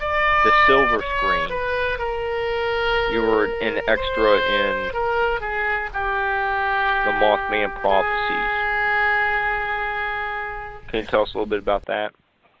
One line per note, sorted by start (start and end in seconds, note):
0.00 0.98 D5
0.99 1.48 C#5
1.49 1.98 B4
1.98 3.95 A#4
3.95 4.93 C5
4.93 5.40 A#4
5.40 5.89 G#4
5.93 7.88 G4
7.88 10.83 G#4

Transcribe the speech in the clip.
the silver screen. You were an extra in the Mothman prophecies. Can you tell us a little bit about that?